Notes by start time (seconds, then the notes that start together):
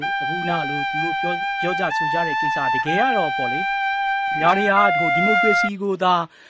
0.01 G5
1.89 A5
2.86 G5
4.75 F5